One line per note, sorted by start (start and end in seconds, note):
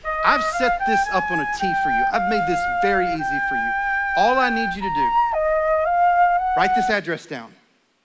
0.03 0.52 D#5
0.52 0.78 F5
0.79 1.04 G5
1.04 1.57 G#5
1.59 2.11 G5
2.11 3.17 F5
3.18 4.77 G5
4.80 5.33 A#5
5.33 5.85 D#5
5.85 6.37 F5
6.37 6.91 F#5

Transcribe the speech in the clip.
I've set this up on a T for you. I've made this very easy for you. All I need you to do, write this address down.